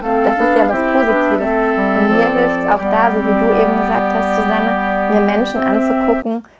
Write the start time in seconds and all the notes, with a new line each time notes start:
0.00 A3 C4 A4 F5
0.36 B3 D4
0.68 C4 E4 G4 E5
1.05 B3 D4
1.38 A3 C4 A4
1.76 G3
2.07 F3 D5
2.77 G3 B3 G4
3.15 C4
3.47 B3
5.53 C4 E5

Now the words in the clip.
das ist ja was Positives. Und mir hilft es auch da, so wie du eben gesagt hast, Susanne, mir Menschen anzugucken,